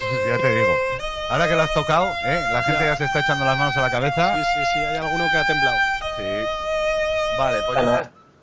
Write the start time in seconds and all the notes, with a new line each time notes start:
0.00 C5
0.99 D#5
1.99 F5
2.99 G5
4.00 F5
5.00 G5
6.00 D#5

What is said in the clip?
ya te digo. Ahora que lo has tocado, ¿eh? la gente ya. Ya. se está echando las manos a la cabeza. Sí, sí, sí, hay alguno que ha temblado. Sí. Vale, pues ya Además, está.